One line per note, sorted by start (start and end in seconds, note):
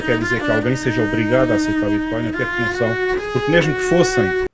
0.00 0.21 D#4
0.22 0.40 F4
0.40 0.62 D4
0.62 2.33 D#4
2.34 2.74 F4
2.74 3.17 F#4
3.17 3.60 G#4
3.62 4.47 F#4